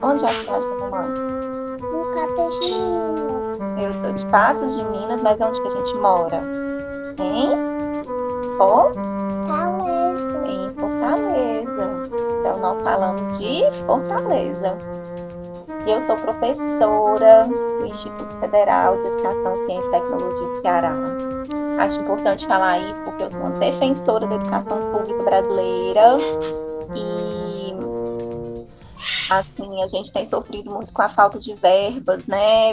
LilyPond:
\new Staff \with { instrumentName = "bassoon" } { \time 4/4 \tempo 4 = 67 a8 b8 c'4 b4 a4 | g4 a4 b4 cis'4 | d'4 b4 g4 c'4 | d'4 c'8 ais8 a8 g8 f4~ |
f4. dis'4 d'8 c'8 ais8 | gis4 ais4 b4 c'4 | d'4 dis'4 f4 g8 a8 | ais4 dis4 f4 ais,4 | }